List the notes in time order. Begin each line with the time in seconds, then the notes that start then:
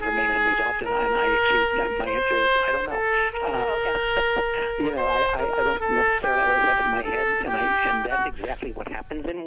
0.00 G#4
0.84 A#4
2.05 C5
2.90 A4
3.32 A#4
4.96 C5
5.38 A#4
5.79 A4
6.22 G4
7.03 A4
7.46 G4
8.09 F#4